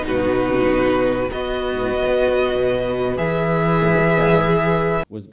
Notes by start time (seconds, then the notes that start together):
0.00 B2 D#4 B4
0.08 F#4
1.29 B3 F#4 B4 D#5
2.55 B2
3.17 E3 G#4 E5